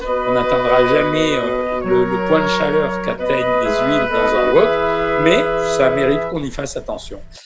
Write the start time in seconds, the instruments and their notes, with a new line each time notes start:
0.00 bassoon B3, clarinet F#4, oboe B4, flute D#5
1.38 bassoon B2
1.81 bassoon F#3, oboe A#4, flute C#5
3.17 bassoon B3, oboe B4, flute D#5
3.61 bassoon G#3, clarinet G#4, flute E5
4.07 bassoon B3, clarinet A4, flute D#5
4.32 clarinet F#4
4.54 bassoon E3, clarinet G#4, flute E5